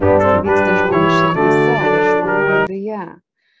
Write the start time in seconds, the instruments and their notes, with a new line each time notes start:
0.00 tuba G2, trombone B3, horn D4, trumpet G4
0.19 trombone C4, trumpet A4
0.44 tuba G3, trombone D4, horn G4, trumpet B4
0.65 tuba F#3
0.91 tuba E3, trombone E4, trumpet C#5
1.34 tuba D3, trombone A3, horn F#4, trumpet D5
1.78 tuba F#3, trombone D4, horn A4
2.23 tuba G3, horn G4, trumpet A#4
2.46 trombone D#4